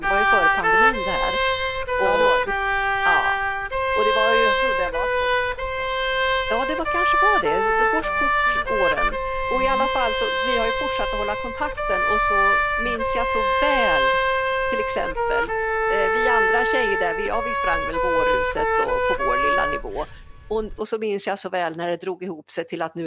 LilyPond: \new Staff \with { instrumentName = "oboe" } { \time 4/4 \tempo 4 = 97 g'4 a'8 c''4. b'4 | g'2 c''2 | b'4 c''2 d''4 | a'4 d''4 c''8 d''16 c''4~ c''16~ |
c''2. d''4~ | d''4 c''2.~ | c''8 ais'8 a'2. | cis''4 b'4 a'8 b'8 cis''4 | }